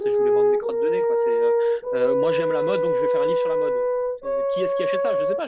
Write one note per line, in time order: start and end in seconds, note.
0.00 0.60 G#4
0.62 1.82 A#4
1.83 4.22 B4
4.22 5.39 C#5